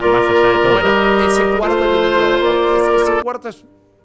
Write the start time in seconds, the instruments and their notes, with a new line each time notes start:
0.00 bassoon A#3, clarinet F4, oboe A#4, flute D5
0.80 bassoon G3, clarinet G4, flute D#5
1.61 bassoon A3, clarinet F4, oboe C5, flute C5
2.40 bassoon A#3, flute D5
2.84 oboe A#4
3.05 oboe A4